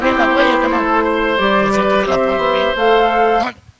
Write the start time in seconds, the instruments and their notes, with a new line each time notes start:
0.00 bassoon C4, clarinet E4, oboe G4, flute C5
0.35 bassoon B3
0.70 bassoon A3, oboe A4
1.03 oboe C5
1.37 bassoon G3, clarinet G4, flute D5
1.72 oboe B4
2.06 bassoon C4, oboe C5, flute E5
2.37 bassoon B3
2.76 bassoon A3, clarinet A4, flute F5